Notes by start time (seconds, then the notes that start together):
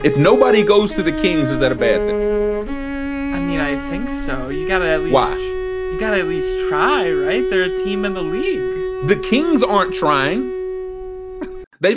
0.00 G#4
0.89 D#4
1.77 G#3
2.66 C#4
4.49 F#4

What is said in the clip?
if nobody goes to the Kings, is that a bad thing? I mean, I think so. You gotta at least Why? you gotta at least try, right? They're a team in the league. The Kings aren't trying. They've